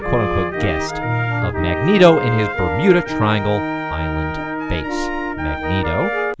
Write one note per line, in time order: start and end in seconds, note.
0.00 0.53 F3
0.00 0.51 F4
0.00 0.51 G#4
0.00 0.51 D5
0.51 1.03 D#3
0.51 0.76 A#3
0.51 0.89 G4
0.51 0.88 D#5
0.76 1.27 D#4
0.88 1.01 G#4
0.88 1.52 F5
1.01 1.54 A#2
1.01 1.39 A#4
1.27 1.50 D4
1.41 1.53 G#4
1.50 2.51 D#4
1.50 2.03 G4
1.50 2.04 D#5
1.56 2.03 D#3
2.03 2.53 G#3
2.03 2.54 C5
2.03 3.05 F5
2.54 3.05 A#3
2.54 3.05 D4
2.54 5.61 A#4
3.05 4.33 D#3
3.05 4.83 D#4
3.05 4.58 G5
4.36 4.84 D#4
4.59 4.83 G#5
4.83 5.33 D4
4.83 5.35 F4
4.83 5.34 A#5
5.33 5.83 D#4
5.33 5.59 D#4
5.33 5.84 G5
5.59 6.10 A#4
5.59 5.82 D#5
5.82 6.34 A#3
5.82 6.33 D5
5.82 6.34 F5
6.11 6.34 G#4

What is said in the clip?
quote unquote guest of Magneto in his Bermuda Triangle Island base. Magneto.